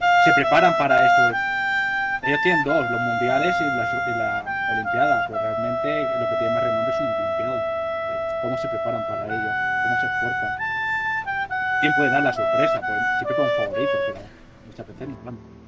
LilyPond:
\new Staff \with { instrumentName = "clarinet" } { \time 4/4 \tempo 4 = 136 f''4 e''4 f''4 g''4~ | g''4 a''4 f''2~ | f''2 g''4 f''4 | e''1~ |
e''1~ | e''4 fis''2. | a''4. g''8 fis''2 | e''4 fis''4 d''4 cis''4 | }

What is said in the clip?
se preparan para esto. Ellos tienen dos, los mundiales y la, Olimpiada, pero realmente lo que tiene más renombre es un Olimpiado. Cómo se preparan para ello, cómo se esfuerzan. ¿Quién puede dar la sorpresa? Pues siempre para un favorito, pero muchas veces no.